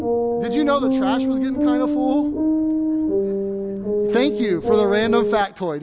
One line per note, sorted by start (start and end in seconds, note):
0.00 0.77 A#3
0.77 1.54 C4
1.55 2.32 D4
2.35 3.07 D#4
3.07 3.83 G3
3.83 4.59 G#3
4.63 5.02 A#3
5.02 5.41 G#3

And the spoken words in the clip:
did you know the trash was getting kind of full? Thank you for the random factoid.